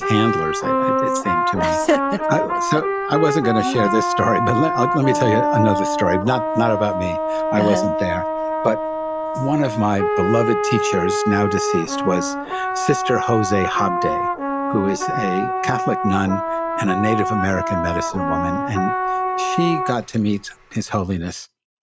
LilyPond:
\new Staff \with { instrumentName = "trombone" } { \time 4/4 \tempo 4 = 96 g'4 c'4 f'8 dis'8 cis'8 dis'8 | f'8 g'8 gis'8 fis'8 f'2 | d'2 dis'2~ | dis'1 |
gis'2. cis'4 | fis'2 f'4 cis'4 | fis'2 e'4 fis'4 | e'4 cis'4 fis'2 | }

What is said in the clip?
handlers it seemed to me I, so i wasn't going to share mm. this story but let, let, me tell you another story not not about me i uh-huh. wasn't there but one of my beloved teachers now deceased was sister jose Hobday who is a catholic nun and a native american medicine woman and she got to meet his holiness